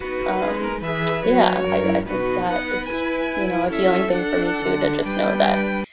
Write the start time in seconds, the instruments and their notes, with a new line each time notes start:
0.00 cello B3, viola D#4, violin F#4 B4
0.21 cello A#3
0.41 cello G#3, violin G#4
0.60 violin A#4
0.79 cello E3, viola G#4, violin B4 E5
1.22 cello F#3, viola F#4, violin C#5
1.62 cello F#2, violin A#4
1.83 viola E4
2.05 cello B2, viola D#4, violin F#4 B4
2.46 cello B3, violin B4 F#5
2.85 viola E4, violin G#5
2.92 cello E4
3.68 cello C#4, violin A4 E5
4.11 cello D4, viola D4, violin F#5
4.62 cello D3
5.04 cello G3, violin B4 G5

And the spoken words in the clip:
um, yeah, I, I think that is you know a healing thing for me too to just know that